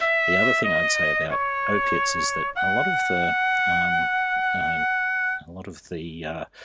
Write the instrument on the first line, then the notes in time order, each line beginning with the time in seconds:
trumpet
0.00 E5
0.63 D#5
1.30 C#5
2.55 F#5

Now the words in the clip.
The other thing I'd say about opiates is that a lot of the um, uh, a lot of the uh,